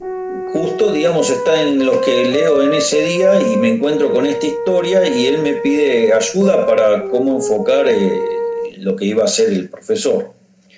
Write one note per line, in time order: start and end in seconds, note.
0.01 1.15 F#4
1.15 1.73 B4
1.76 2.32 C5
2.32 2.90 D5
2.91 3.79 C5
3.79 6.39 A#4
6.39 6.97 C5
6.98 7.28 G4
7.29 7.55 G#4
7.55 8.72 A#4